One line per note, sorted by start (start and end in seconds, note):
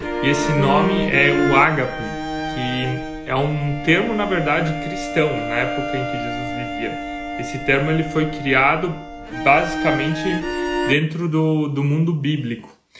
0.00 0.28 A#3
0.00 0.85 D4
0.00 0.56 F4
0.00 1.12 A#4
0.30 0.55 A3
0.55 1.10 G3
0.55 1.10 G4
0.85 1.10 D#4
1.10 1.65 D3
1.10 1.66 F4
1.10 10.93 A#4
1.10 1.67 F5
1.67 3.33 D#3
1.67 3.35 D#4
1.67 3.33 G5
3.33 9.30 A#3
3.33 9.32 D4
3.33 9.31 F5
9.30 10.41 D#4
9.30 10.42 D#4
9.30 10.14 G5
10.14 10.41 G#5
10.41 10.93 D4
10.41 10.93 F4
10.41 10.93 A#5